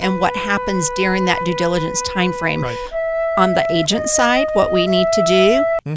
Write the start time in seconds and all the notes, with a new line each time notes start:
0.00 B4
2.90 E5
3.89 D#5
4.85 E5